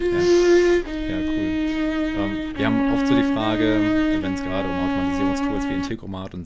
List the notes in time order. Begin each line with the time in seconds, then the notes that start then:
0.00 F4
0.86 D#4
2.55 C#4
3.40 D#4
4.22 C#4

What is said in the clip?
Ja, ja cool. Ähm, wir haben oft so die Frage, wenn es gerade um Automatisierungstools wie Integromat und